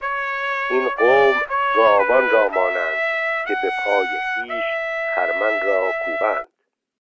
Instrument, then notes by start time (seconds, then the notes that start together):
trumpet
0.01 C#5
0.97 D5
1.49 C#5
1.98 B4
2.52 E5
3.46 F#5
4.48 E5